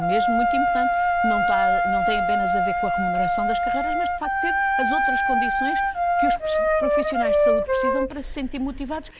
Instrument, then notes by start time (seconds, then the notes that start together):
flute
0.00 F5
4.22 G5
5.94 F5
6.39 D#5
6.81 D5
7.01 D#5
7.13 F5
7.22 D5
7.67 C5